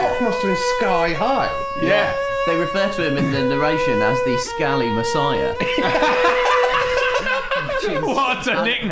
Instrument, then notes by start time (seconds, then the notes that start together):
violin
0.00 B4
1.14 C#5
3.33 B4
4.45 A#4
5.55 B4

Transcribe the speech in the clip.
stock must have been sky high. yeah. They refer to him in the narration as the Scally Messiah. What a An- nickname.